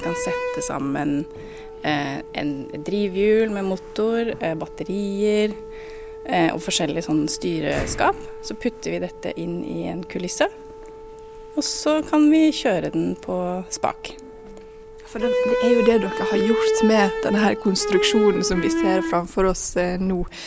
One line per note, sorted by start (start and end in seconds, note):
0.00 0.73 B4
0.73 15.18 A4
15.19 15.92 B4
15.92 17.77 A4
17.78 18.52 G#4
18.54 19.28 E4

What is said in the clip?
kan sette sammen eh, en drivhjul med motor, eh, batterier eh, og forskjellig sånn styreskap. Så putter vi dette inn i en kulisse, og så kan vi kjøre den på spak. For det, det er jo det dere har gjort med denne her konstruksjonen som vi ser framfor oss nå.